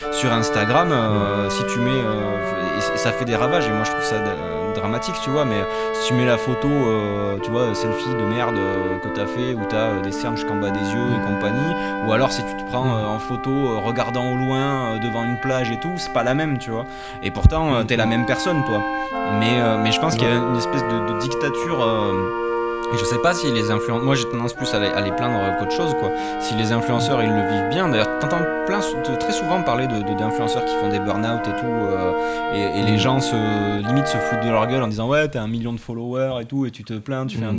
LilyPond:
<<
  \new Staff \with { instrumentName = "flute" } { \time 4/4 \tempo 4 = 55 fis''4 d''4 e''4 fis''4 | e''2~ e''8. d''4~ d''16~ | d''4.~ d''16 g''2 dis''16~ | dis''1~ |
dis''8 g''4 f''4 dis''4 d''8~ | d''2~ d''8 dis''8 f''8 fis''8~ | fis''8 f''4 dis''4 f''4 fis''8~ | fis''8 f''2~ f''8 dis''4 | }
  \new Staff \with { instrumentName = "oboe" } { \time 4/4 d''4 b'4 cis''4 d''4 | cis''2~ cis''8. a'4~ a'16~ | a'8. g'8 a'8 b'2 g'16~ | g'1~ |
g'8 c''2 a'4 ais'8~ | ais'2~ ais'8 fis'8 gis'8 ais'8~ | ais'4 gis'8 fis'4 b'4 ais'8~ | ais'8. b'16 ais'4. gis'8 g'4 | }
  \new Staff \with { instrumentName = "clarinet" } { \time 4/4 a'4 g'2 a'4~ | a'2~ a'8. f'4~ f'16~ | f'16 e'8 d'2. c'16~ | c'1~ |
c'8 dis'4 c'4 f'4.~ | f'2~ f'8 dis'4.~ | dis'8 d'4 dis'2 d'8 | dis'2 d'4 ais4 | }
  \new Staff \with { instrumentName = "bassoon" } { \time 4/4 d4 g4 fis8 e8 d4 | a2~ a8. d4 d'16~ | d'16 c'8 b8 a8 g2 c'16~ | c'1~ |
c'4. a4 f4 ais8~ | ais2~ ais8 b4 ais8 | gis8 ais4 b8 ais4 gis8 ais8~ | ais8 gis8 ais4 ais,4 dis4 | }
>>